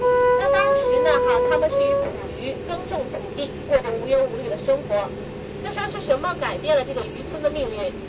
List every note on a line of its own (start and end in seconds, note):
0.00 0.41 B4
0.41 0.82 C#5
0.82 1.66 B4
1.69 2.08 C#5
2.08 7.48 B4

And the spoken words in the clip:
那当时呢，哈，他们是以捕鱼、耕种土地，过着无忧无虑的生活。那说是什么改变了这个渔村的命运？